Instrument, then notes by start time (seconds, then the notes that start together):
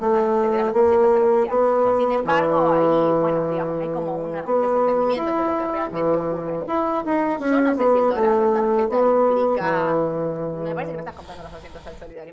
bassoon
0.00 A3
0.73 A#3
1.49 B3
2.24 E3
4.44 B3
5.15 E4
5.91 E3
6.67 E4
7.05 D#4
7.39 C#4
7.76 B3
8.14 A3
8.89 B3
9.59 E3